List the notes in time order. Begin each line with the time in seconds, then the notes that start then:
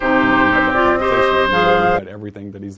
0.00 C3 D#4 G4 C5
0.50 C4
0.73 F4 D5
0.97 G4 C5 D#5
1.50 F3 G#4 F5